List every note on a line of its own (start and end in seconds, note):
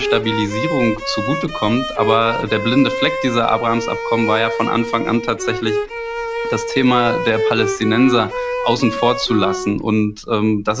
0.00 0.23 G#4
0.23 0.47 A#4
0.49 0.97 C5
0.98 1.47 C#5
1.47 1.96 D#5
1.96 2.21 G#4
2.21 2.45 A#4
2.47 3.42 C5
3.42 5.37 A#4
5.38 5.62 F#4
5.63 5.88 G#4
5.88 6.85 A#4
6.85 7.31 B4
7.31 7.55 A4
7.55 7.80 G4
7.80 8.29 F#4
8.29 8.78 B4
8.79 9.27 C#5
9.27 9.76 F#4